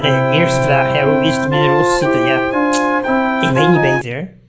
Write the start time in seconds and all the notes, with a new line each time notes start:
0.00 C3 E4 C5 G5
1.05 C4
1.50 F4 A5
2.01 E4 G4 G5
2.52 D4 F4 G#5
3.03 C4 E4 G5
3.54 F4 G#5
3.74 D#4